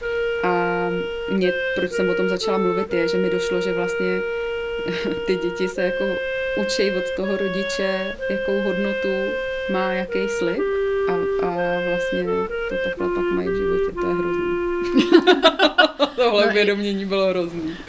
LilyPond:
\new Staff \with { instrumentName = "clarinet" } { \time 4/4 \tempo 4 = 125 ais'2. c''4 | ais'4 a'4 ais'2~ | ais'1 | c''2. cis''4~ |
cis''4 c''2.~ | c''4 ais'4 g'2 | c''4. a'8 ais'8 c''8 f'4 | g'4 f'2. | }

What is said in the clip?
A mě, proč jsem o tom začala mluvit, je, že mi došlo, že vlastně ty děti se jako učí od toho rodiče, jakou hodnotu má jaký slib a, a vlastně to takhle pak mají v životě. To je hrozný. Tohle No i- uvědomění bylo hrozný.